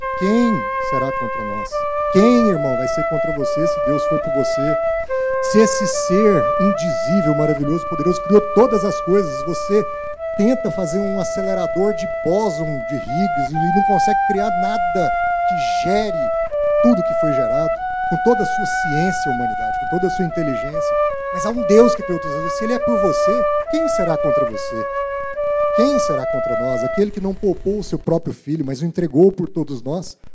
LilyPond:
\new Staff \with { instrumentName = "flute" } { \time 4/4 \tempo 4 = 71 c''2 d''4 e''4 | d''4 e''4 c''4 d''4 | e''4 d''2. | e''2.~ e''8 f''8 |
g''4 f''2 e''8 d''8 | e''4 fis''2. | e''8 d''8 cis''8 d''8 cis''4 d''4 | e''8 d''8 cis''4 d''4 e''4 | }